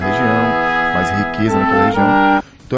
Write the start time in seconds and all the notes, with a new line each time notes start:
0.00 E3 B3 G#4 E5
1.46 A3 C4 A4
1.70 F5
1.92 G3 D4 A#4 G5